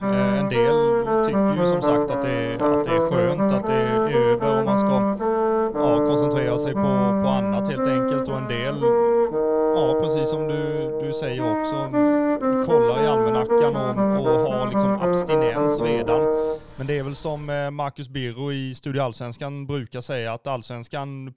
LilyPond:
\new Staff \with { instrumentName = "bassoon" } { \time 4/4 \tempo 4 = 116 g4 ais4 a8 g8 f8 d8 | cis4 d8 e8 f8 g8 a4 | ais8 a8 g4 a4 d4~ | d4 g2 c'4 |
gis4 ais4 dis2~ | dis2 dis'4 d'4 | c'8 ais8 a4 ais8 gis8 g8 dis8 | gis8 g8 f8 dis8 d8 ais,8 dis4 | }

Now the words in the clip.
Eh, en del tycker ju som sagt att det är, att det är skönt, att det är över och man ska ja, koncentrera sig på, på annat helt enkelt. Och en del, ja precis som du, du säger också, kollar i almanackan och, och har liksom abstinens redan. Men det är väl som eh, Marcus Birro i Studio Allsvenskan brukar säga att allsvenskan